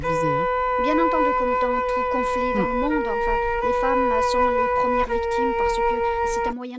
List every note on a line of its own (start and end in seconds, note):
0.02 2.89 B4
2.89 3.61 A#4
3.61 5.06 B4
5.08 6.53 A#4